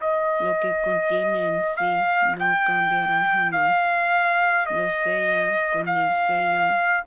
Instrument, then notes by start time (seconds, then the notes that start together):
trumpet
0.00 D#5
1.76 F5
2.39 G5
3.52 F5
4.66 D#5
5.86 F5